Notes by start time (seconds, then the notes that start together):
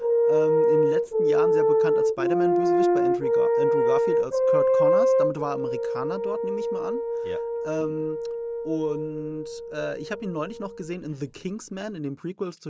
0.00 A#4
1.11 A4
2.17 F4
3.20 A#4
4.31 C5
5.36 A#4